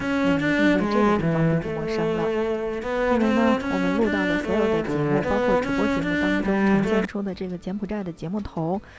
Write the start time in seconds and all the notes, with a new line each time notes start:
0.00 C#4
0.40 D4
0.79 G#3
1.21 E3
1.62 A3
2.82 B3
3.21 C4
3.60 C#4
4.04 D4
4.43 A3
4.87 D3
5.23 B3
5.63 C#4
6.03 D4
6.43 G3
6.84 A3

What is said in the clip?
那你一定对这个地方并不陌生了。因为呢，我们录到的所有的节目，包括直播节目当中呈现出的这个柬埔寨的节目头，